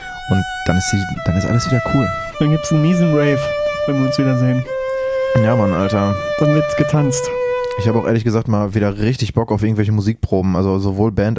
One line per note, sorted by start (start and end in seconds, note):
0.00 1.15 F#5
1.16 2.31 E5
2.33 4.64 D5
4.66 5.79 C5
5.79 6.94 D5
6.97 8.12 B4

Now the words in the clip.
Und dann ist die, dann ist alles wieder cool. Dann gibt's einen miesen Rave, wenn wir uns wiedersehen. Ja, Mann, Alter. Dann wird getanzt. Ich habe auch ehrlich gesagt mal wieder richtig Bock auf irgendwelche Musikproben, also sowohl Band